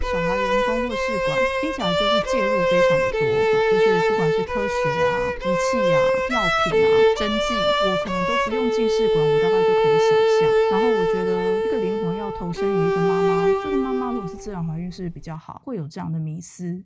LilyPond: \new Staff \with { instrumentName = "violin" } { \time 4/4 \tempo 4 = 134 b'2 c''2 | d''4 c''2 a'4~ | a'2 b'2 | c''2 e''4 a'4 |
d''2 cis''4 a'4~ | a'1~ | a'1 | g'1 | }